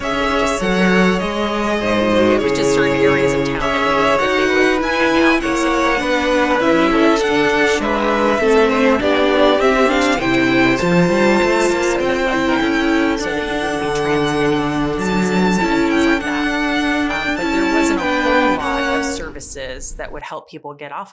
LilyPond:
<<
  \new Staff \with { instrumentName = "violin" } { \time 4/4 \tempo 4 = 100 e''4 fis''4 dis''2 | cis''2 e''4 fis''4 | gis''4 fis''2 e''4 | fis''4 e''2 d''4 |
e''8 f''8 g''4 a''2 | g''2 fis''2~ | fis''4 a''4. g''8 fis''4~ | fis''8 g''8 a''4 g''4 fis''4 | }
  \new Staff \with { instrumentName = "violin" } { \time 4/4 cis''2. c''4 | gis'2 cis''4. b'8~ | b'4 cis''4 b'4. a'8~ | a'4 b'4 a'8 c''8 g'4~ |
g'4 c''2.~ | c''8. ais'16 a'2.~ | a'1~ | a'2 b'4 cis''4 | }
  \new Staff \with { instrumentName = "viola" } { \time 4/4 gis'4 a'4 gis'4. fis'8 | e'2 gis'4 fis'4 | e'2 d'4 e'4 | d'2 c'4 d'4 |
c'8 d'8 e'4 f'2~ | f'8 e'4. d'2~ | d'2 e'4 d'4~ | d'4 e'4 d'4 cis'4 | }
  \new Staff \with { instrumentName = "cello" } { \time 4/4 cis'4 fis4 gis4 gis,4 | cis2 cis'4 dis'4 | e'4 ais4 b4 cis'4 | d'4 gis4 a4 b4 |
c'4 c4 f8 g8 a8 ais8 | c'4 cis'4 d'4 d4~ | d4 fis4 cis'4 d'4~ | d'4 cis'4 b4 ais4 | }
>>